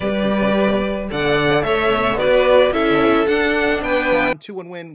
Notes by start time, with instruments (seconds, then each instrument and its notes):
0.00 cello G3, viola G4, violin B4 D5
1.10 cello D3, viola A4, violin D5 F#5
1.62 cello A3, violin C#5 E5
2.14 cello B3, viola F#4, violin B4 D5
2.72 cello C#4, viola E4, violin A4 E5
3.27 cello D4, viola D4, violin F#5
3.81 cello B3, violin B4 G5